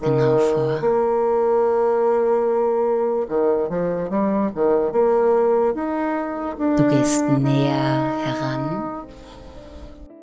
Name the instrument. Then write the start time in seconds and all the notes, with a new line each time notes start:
bassoon
0.00 D#3
0.80 A#3
3.28 D#3
3.69 F3
4.09 G3
4.54 D#3
4.92 A#3
5.74 D#4
6.58 D4
7.42 D#4